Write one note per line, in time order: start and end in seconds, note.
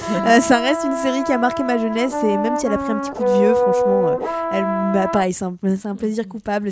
0.00 2.10 E4
2.10 2.62 D4
2.63 3.15 C#4
3.16 4.22 B3
4.23 5.24 E4